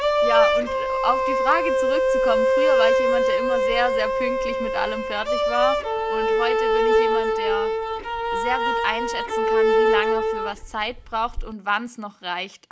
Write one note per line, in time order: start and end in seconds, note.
0.00 0.62 D5
0.66 5.25 C5
5.25 5.83 D5
5.83 8.00 A4
8.04 9.27 A#4
9.29 10.52 A4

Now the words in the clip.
ja, und auf die Frage zurückzukommen, früher war ich jemand, der immer sehr, sehr pünktlich mit allem fertig war. Und heute bin ich jemand, der sehr gut einschätzen kann, wie lange für was Zeit braucht und wann es noch reicht,